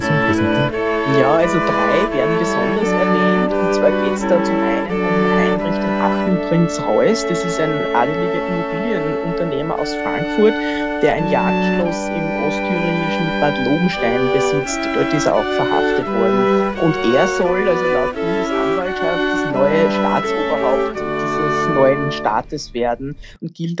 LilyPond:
<<
  \new Staff \with { instrumentName = "oboe" } { \time 4/4 \tempo 4 = 86 a'8 b'8 cis''4 d''4 cis''4 | d''4 b'4 a'4 d''4 | e''1~ | e''2 fis''2 |
a''4 g''2.~ | g''2 fis''4 e''4 | fis''4 d''4 e''4 fis''4 | e''2 d''2 | }
  \new Staff \with { instrumentName = "violin" } { \time 4/4 e'4 a'4 b'4 a'4~ | a'4 g'8 fis'8 e'4 a'4 | b'4 a'2.~ | a'1~ |
a'4 b'2. | d''4 e''4 d''8 a'8 b'4 | cis''4 b'4 a'8 g'8 fis'4 | b'4 a'8 g'8 fis'2 | }
  \new Staff \with { instrumentName = "horn" } { \time 4/4 cis'8 d'8 e'2. | d'2 cis'4 d'4~ | d'2 cis'2~ | cis'2 d'2~ |
d'1 | g'4 e'4 fis'4 g'4 | fis'2 e'4 d'4~ | d'4 cis'4 a2 | }
  \new Staff \with { instrumentName = "cello" } { \time 4/4 a,4 a4 gis4 a8 g8 | fis4 g2 fis4 | g4 a2.~ | a2 d'2 |
fis4 g2. | b4 cis'4 d'4 g4 | ais4 b4 cis'4 d'4 | g4 a4 d2 | }
>>